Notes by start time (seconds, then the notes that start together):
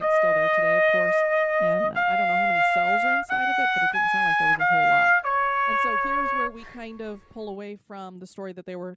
0.00 D#5
1.94 F5
3.28 F#5
3.93 G#5
4.59 F5
5.23 C#5